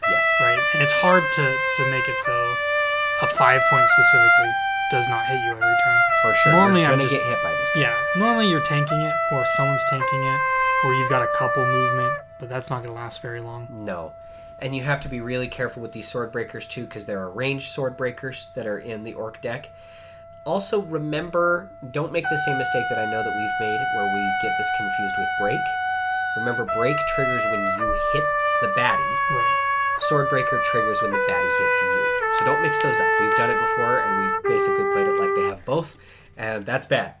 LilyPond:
\new Staff \with { instrumentName = "trumpet" } { \time 4/4 \tempo 4 = 54 e''8 d''8 c''4 d''4 e''8 f''8 | g''4 f''8 e''8 d''2 | e''4 c''4 d''4 e''4~ | e''1~ |
e''1 | fis''1 | e''4 d''4 cis''4 d''4 | b'4 a'2 g'4 | }